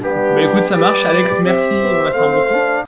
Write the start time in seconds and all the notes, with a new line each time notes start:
0.00 G3 B3 D4 G4
0.71 G4 B4 D5
1.43 C4 C5 E5
1.81 B3
2.12 A3 C4 F5
2.52 D4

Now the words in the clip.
bah, écoute, ça marche. Alex, merci. On a fait un bon tour.